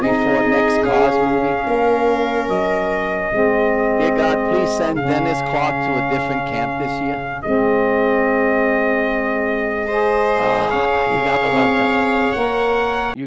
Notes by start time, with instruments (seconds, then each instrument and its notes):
0.00 tuba C4, saxophone D#4, viola G#4, trumpet D#5
0.83 tuba C#4, saxophone C#4, trumpet F5
1.66 tuba A#3, viola A#4
2.48 tuba F#3, trumpet D#5
3.31 tuba G#3, saxophone C4, viola G#4
4.95 tuba C#3, saxophone C#4, trumpet F5
7.42 tuba G#3, saxophone C4, trumpet D#5
9.87 saxophone G#4, viola C5
10.70 tuba C#4, viola C#5, trumpet F5
11.50 tuba C4
12.32 tuba A#3, saxophone A#4, trumpet F#5